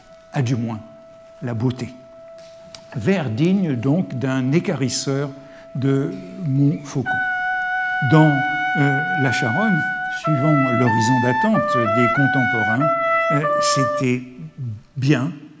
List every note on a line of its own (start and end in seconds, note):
0.00 7.02 E5
7.04 10.23 F#5
10.23 10.86 E5
10.86 11.50 A5
11.53 11.84 D5
11.84 12.15 E5
12.15 12.79 F#5
12.79 13.42 E5
13.42 14.06 D5